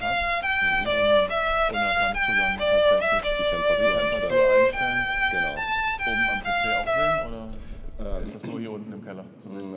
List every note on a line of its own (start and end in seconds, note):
0.00 0.42 F5
0.42 0.85 G5
0.85 1.28 D5
1.30 1.72 E5
1.73 2.14 F5
2.14 2.56 G5
2.59 3.00 D5
3.00 3.22 E5
3.23 4.29 D5
4.29 4.72 C5
4.72 5.56 G5
5.56 5.98 A5
5.98 6.41 G5
6.44 6.85 F5
6.85 7.28 E5